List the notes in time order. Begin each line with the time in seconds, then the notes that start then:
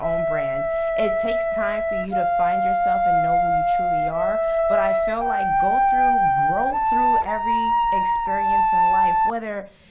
0.00 E5
2.10 F5
4.11 E5
5.19 G5
6.71 A5
7.26 A#5
8.28 A5